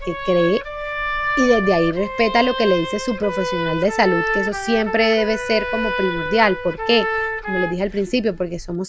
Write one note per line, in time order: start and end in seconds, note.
0.00 0.64 C#5
0.64 1.93 D5
1.95 3.21 C5
3.21 3.86 B4
3.87 4.52 A4
4.52 4.84 G4
4.85 5.16 A4
5.16 6.77 B4
6.77 7.42 A4
7.43 7.75 G#4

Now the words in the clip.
que cree, y desde ahí respeta lo que le dice su profesional de salud, que eso siempre debe ser como primordial. ¿Por qué? Como les dije al principio, porque somos